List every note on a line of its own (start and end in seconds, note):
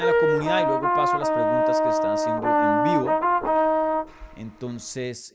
0.00 0.41 A#4
0.45 0.82 D#4
0.82 1.21 F4
1.21 2.42 D#4
2.43 3.04 D4
3.06 3.21 D#4
3.21 3.41 F4
3.45 4.06 D#4